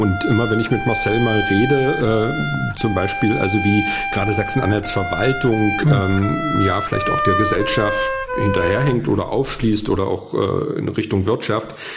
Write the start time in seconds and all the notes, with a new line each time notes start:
0.00 F5
0.69 G5
2.03 F5
2.77 G5
4.82 F5
5.50 G5
5.86 F5
6.21 E5
6.90 D5
7.58 C5
8.27 B4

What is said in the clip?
Und immer wenn ich mit Marcel mal rede, äh, zum Beispiel, also wie gerade Sachsen-Anhalts Verwaltung, mhm. ähm, ja, vielleicht auch der Gesellschaft hinterherhängt oder aufschließt oder auch äh, in Richtung Wirtschaft,